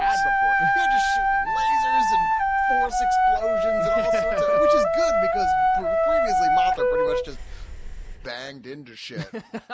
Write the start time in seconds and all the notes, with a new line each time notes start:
0.00 G5
1.45 A5
2.39 G5
2.90 F#5
3.39 E5
4.35 D5
4.84 E5
5.32 F#5
5.82 E5
6.27 F#5
6.77 B4